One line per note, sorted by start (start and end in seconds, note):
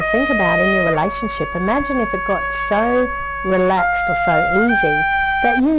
0.00 0.94 D#5
0.94 3.75 C#5
3.76 4.68 F5
4.68 5.60 G5